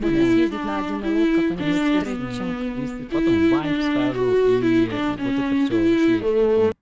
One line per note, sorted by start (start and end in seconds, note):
0.02 0.50 E4
0.50 1.02 D4
1.03 1.55 E4
1.59 2.04 D4
2.04 3.08 B3
3.11 3.62 E4
3.62 4.13 D4
4.14 4.62 F#4
4.62 4.88 E4
4.90 5.16 D4
5.17 5.69 C#4
5.70 6.21 E4
6.21 6.72 A3